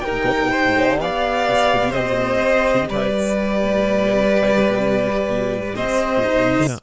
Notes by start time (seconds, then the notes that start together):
0.00 D#4 G4 A#4 G5
0.51 C5
0.98 B3 D5 F5
1.90 C4 C5 D#5
2.88 G3 B4 D5
5.75 C4 C5 D#5
6.23 D#4